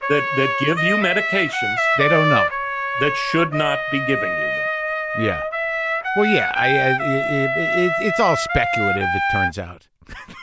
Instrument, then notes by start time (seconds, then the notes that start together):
trumpet
0.01 C#5
0.76 D#5
1.01 E5
1.52 F#5
1.77 E5
1.99 D5
2.50 C#5
3.51 D#5
5.51 E5
6.04 F#5
6.54 G5
6.99 E5
8.48 F5
9.00 G5